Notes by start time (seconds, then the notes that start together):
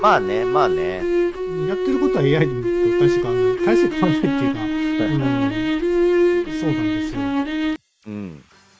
0.00 F#4
1.00 F4
1.34 F#4
2.62 F4
3.24 F#4
3.58 F4
3.90 D#4
4.21 C#4
4.55 D#4
5.19 C#4
5.50 D#4
5.80 F4
6.45 D#4
7.13 C#4
7.45 D#4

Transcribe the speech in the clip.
まあね、まあね、やってることは AI と大して変わらない。大して変わらないっていうか、 うん、そうなんですよ。うん。